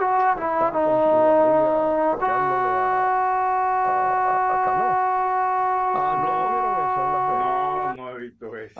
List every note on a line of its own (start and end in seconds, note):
0.00 0.36 F#4
0.36 0.73 E4
0.73 2.17 D#4
2.20 7.96 F#4